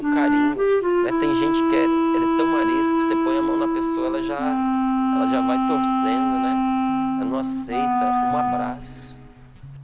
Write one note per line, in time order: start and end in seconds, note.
0.00 0.55 D4
0.56 0.82 G4
0.82 1.08 F4
1.08 4.35 E4
4.37 7.65 C4
7.68 8.77 B3